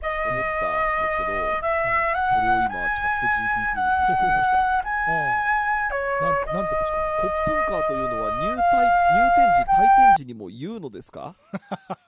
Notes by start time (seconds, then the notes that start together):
0.01 D#5
1.61 E5
2.14 F#5
2.69 G#5
3.74 F#5
4.84 G#5
5.91 C#5
6.45 D#5
8.56 F5
9.67 G5